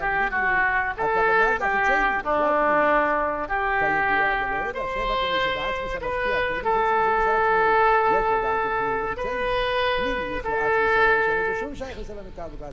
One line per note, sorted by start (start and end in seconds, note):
0.00 0.30 G4
0.30 0.94 F#4
0.97 1.60 A4
1.60 2.23 G4
2.24 3.48 D4
3.48 4.74 G4
4.74 6.00 C5
6.01 6.64 B4
6.64 9.16 A4
9.16 10.43 B4
10.44 11.70 A4